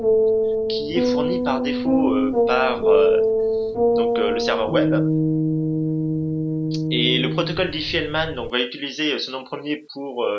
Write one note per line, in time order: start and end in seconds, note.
0.00 0.94 A3
0.95 1.85 B3
1.85 2.31 C4
2.32 2.79 A#3
2.80 3.74 A3
3.74 4.67 A#3
4.67 7.49 D#3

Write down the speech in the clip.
qui est fourni par défaut par donc le serveur web. Et le protocole Diffie-Hellman donc va utiliser ce nombre premier pour